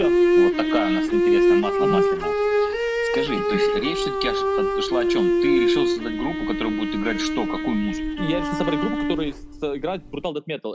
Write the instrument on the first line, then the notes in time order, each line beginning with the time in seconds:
viola
0.00 F4
0.52 D#4
1.10 F4
1.63 G4
2.20 G#4
2.72 A#4
3.26 G#4
3.83 G4
4.89 F4
6.00 D#4
8.16 D4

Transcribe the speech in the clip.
Да. Вот такая у нас интересная масло масляное. Скажи, то есть речь все-таки шла о чем? Ты решил создать группу, которая будет играть что, какую музыку? Я решил собрать группу, которая играет Brutal Death Metal.